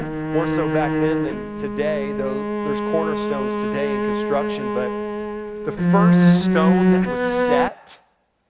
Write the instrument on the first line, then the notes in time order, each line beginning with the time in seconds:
cello
0.00 D#3
1.30 G#3
5.78 F3
6.40 F#3
7.04 B3